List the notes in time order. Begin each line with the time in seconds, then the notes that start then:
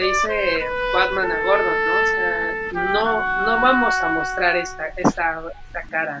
0.00 D5
0.28 C5
0.59 B4
1.21 A4
2.74 G4
3.04 F#4